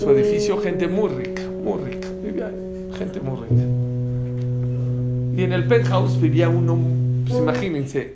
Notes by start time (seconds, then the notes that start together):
0.00 G#3
0.68 F#3
3.49 B2
7.30 B3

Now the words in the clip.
su edificio, gente muy rica, muy rica. Vivía gente muy rica. Y en el penthouse vivía uno, pues imagínense,